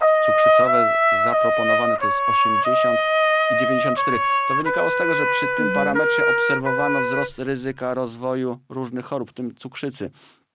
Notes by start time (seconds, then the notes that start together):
0.00 D#5
0.66 E5
1.32 D#5
1.99 C#5
2.64 D#5
3.96 C#5
4.64 B4
5.94 A#4
6.64 B4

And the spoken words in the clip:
Cukrzycowe zaproponowane to jest 80 i 94. To wynikało z tego, że przy tym mhm. parametrze obserwowano wzrost ryzyka rozwoju różnych chorób, w tym cukrzycy.